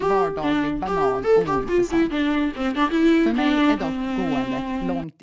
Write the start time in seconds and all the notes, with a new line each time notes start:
0.00 G4
0.42 D4
0.86 G4
1.23 A4
1.46 G4
1.68 F4
1.91 E4
2.10 D4
2.56 C4
2.75 D4
2.90 E4
3.37 D4
3.77 C4